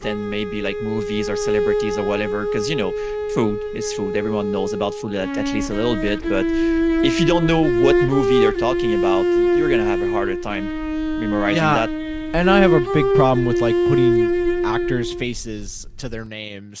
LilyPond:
\new Staff \with { instrumentName = "viola" } { \time 4/4 \tempo 4 = 126 gis'1~ | gis'1~ | gis'2. cis'4 | dis'4 e'2. |
f'4 g'4 f'2~ | f'2 dis'2~ | dis'2 f'4 g'4 | f'1 | }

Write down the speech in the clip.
than maybe like movies or celebrities or whatever. Because you know, food is food. Everyone knows about food at, at least a little bit. But if you don't know what movie they're talking about, you're gonna have a harder time memorizing Yeah. that. And I have a big problem with like putting actors' faces to their names.